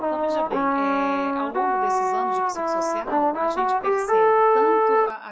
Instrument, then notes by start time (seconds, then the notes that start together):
trombone
0.00 D#4
0.52 C#4
1.54 F#4
2.54 E4
3.10 D4
3.34 E4
3.56 F#4
3.83 G4
4.08 A4